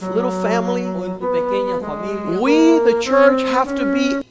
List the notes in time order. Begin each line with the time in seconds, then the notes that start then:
0.00 F#3
1.20 B3
1.80 G#3
2.45 A#3
3.04 C4
3.64 C#4